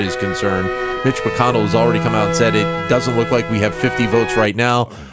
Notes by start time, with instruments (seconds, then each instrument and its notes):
0.00 double bass B3, cello F#4, violin B4, oboe D#5
0.98 cello G#4
1.13 cello A4
1.50 double bass E3, cello G#4, oboe E5
3.72 double bass D#4, cello F#4, oboe F#5
4.10 oboe G#5